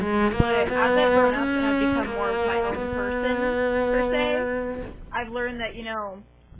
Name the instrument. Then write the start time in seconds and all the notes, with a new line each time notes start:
cello
0.00 G#3
0.32 A#3
0.69 B3
1.34 C#4
2.05 A#3
2.74 B3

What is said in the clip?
But as I've grown up and I've become more of my own person, per se, I've learned that, you know,